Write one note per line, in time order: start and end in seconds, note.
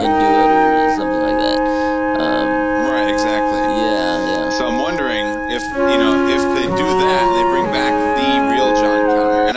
0.00 5.72 D#4
0.00 0.97 D#4
0.00 0.95 A#4
0.00 0.96 G5
0.96 5.71 G#3
0.96 5.72 C5
0.96 6.67 G#5
5.71 6.66 C#4
5.71 6.71 F4
5.71 8.57 C#5
6.68 7.63 F#3
6.68 7.17 F#4
6.68 7.64 A#5
7.17 7.64 F4
7.64 9.52 G#3
7.64 8.13 D#4
7.64 9.05 G#5
8.13 8.59 C#4
8.57 9.52 D#4
8.57 9.52 C5
9.05 9.52 F#5